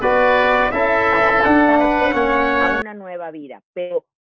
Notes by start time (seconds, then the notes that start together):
0.00 B3 F#4 B4 D5
0.71 C#4 E4 A4 E5
1.42 D4 F#5
1.79 B4
2.10 A#3 C#4 C#5